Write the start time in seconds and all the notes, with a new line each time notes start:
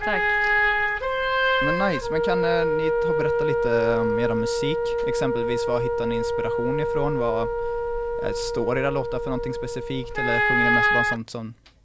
0.00 G#4
1.01 C5
2.01 A#4
10.14 G#4